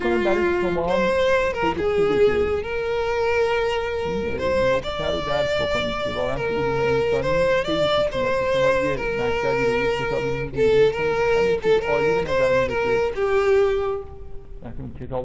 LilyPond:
\new Staff \with { instrumentName = "violin" } { \time 4/4 \tempo 4 = 137 f'2 c''4. ais'8 | gis'2 ais'2~ | ais'2 c''4 d''4~ | d''2~ d''8 ais'4.~ |
ais'8 c''4 d''4 c''4.~ | c''8 ais'2.~ ais'8 | a'4 ais'4. a'8 ais'4 | c''4 ais'4 g'2 | }